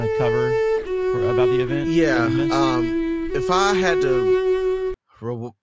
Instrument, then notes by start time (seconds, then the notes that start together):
viola
0.00 A4
0.85 F#4
1.68 E4
3.30 F#4